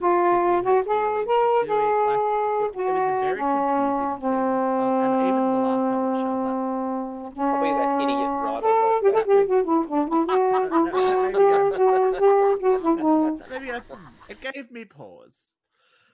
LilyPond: \new Staff \with { instrumentName = "saxophone" } { \time 4/4 \tempo 4 = 143 f'4. fis'8 gis'4 ais'4 | gis'2~ gis'8 fis'4. | cis'2 c'2~ | c'1~ |
c'4. cis'2~ cis'8~ | cis'8 a'4 g'16 a'16 g'8 fis'8 e'8 d'8 | e'8 fis'4 e'8 fis'4 g'4 | fis'4 g'4 fis'8 e'8 dis'4 | }